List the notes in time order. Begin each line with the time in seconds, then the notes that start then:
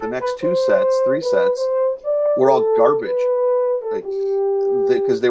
0.00 A4
0.20 B4
0.41 C5
1.21 B4
1.56 C5
2.03 D5
2.43 A4
3.03 B4
3.82 A4
4.04 G4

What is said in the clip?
the next two sets, three sets, were all garbage, like because they